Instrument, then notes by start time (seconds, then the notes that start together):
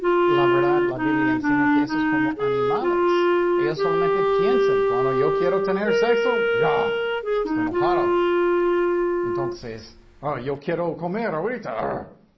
clarinet
0.00 F4
0.94 D#4
1.40 D4
1.86 D#4
2.36 G#4
2.80 F4
3.76 G4
5.83 A#4
7.23 G#4
7.45 D#4
7.71 F4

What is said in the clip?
la verdad, la Biblia enseña que eso es como animales. Ellos solamente piensan, cuando yo quiero tener sexo, ya, estoy enojado. Entonces, oh, yo quiero comer ahorita.